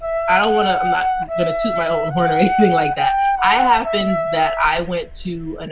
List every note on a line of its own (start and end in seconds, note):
0.00 0.40 E5
0.40 1.25 F#5
1.27 2.09 E5
2.09 2.95 F#5
2.96 3.36 G5
3.36 3.79 F#5
3.82 4.67 E5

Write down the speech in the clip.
i don't want to i'm not gonna toot my own horn or anything like that i happened that i went to an